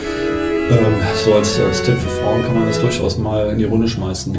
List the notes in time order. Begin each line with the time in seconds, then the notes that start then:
0.00 D4 E4 G#4 E5
0.56 C#4
0.78 B3
1.02 A3 A4 C#5
1.27 G#3
1.53 F#3 F#5
2.01 B3 F#4 B4 D#5
2.53 E3 G#4 E5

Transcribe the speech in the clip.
ähm, so als, als Tipp für Frauen kann man das durchaus mal in die Runde schmeißen.